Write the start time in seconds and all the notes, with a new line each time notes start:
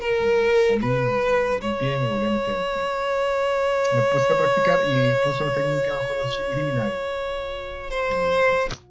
0.00 A#4
0.81 B4
1.61 C#5
7.90 C5